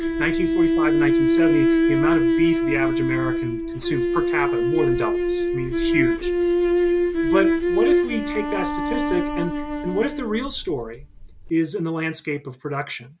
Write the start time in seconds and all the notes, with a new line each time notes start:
0.00 E4
3.82 F4
5.71 E4
6.20 F4
7.14 E4
7.61 F4
8.08 D4